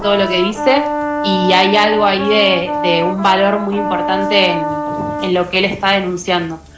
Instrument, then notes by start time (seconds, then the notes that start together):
trombone
0.00 E4
0.55 D4
2.16 C#4
2.64 D4
3.17 E4
3.74 D4